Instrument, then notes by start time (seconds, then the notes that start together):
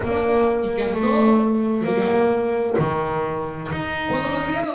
double bass
0.04 A#3
0.94 A3
1.84 A#3
2.78 D#3
3.72 D#4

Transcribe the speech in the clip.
entrada y cantó el gallo. Cuando la criada